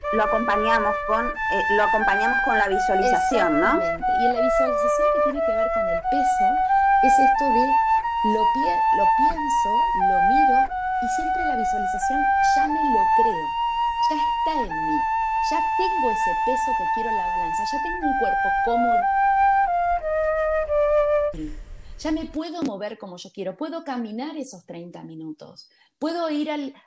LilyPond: \new Staff \with { instrumentName = "flute" } { \time 4/4 \tempo 4 = 90 d''2 a''4 g''4 | fis''4 e''4 fis''8 e''8 d''4 | e''4 fis''4 g''4 a''4 | ais''4 a''4 ais''4 g''4 |
fis''2 g''4 a''4 | ais''2 a''2~ | a''2. g''4 | f''8 g''4 f''8 dis''4 d''4 | }